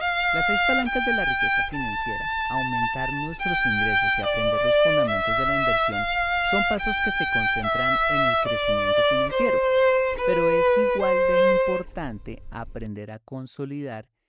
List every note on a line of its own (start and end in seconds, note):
0.00 0.85 F5
0.85 1.70 G5
1.72 3.38 A5
3.38 4.23 G5
4.23 5.07 D5
5.07 5.92 E5
5.92 6.76 F5
6.78 7.62 G5
7.62 8.45 E5
8.45 9.29 D5
9.31 10.15 C5
10.18 10.99 B4
10.99 11.84 C5